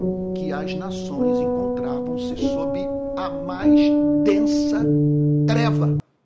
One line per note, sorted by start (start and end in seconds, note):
0.00 1.17 F#3
1.17 2.37 B3
2.41 3.61 C#4
3.62 4.79 D4
4.79 5.99 D3